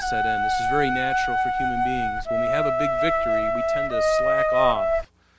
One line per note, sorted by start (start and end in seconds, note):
0.00 2.22 F#5
2.25 3.89 E5
3.89 4.72 D#5
4.73 5.01 E5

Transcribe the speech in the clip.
set in. This is very natural for human beings. When we have a big victory, we tend to slack off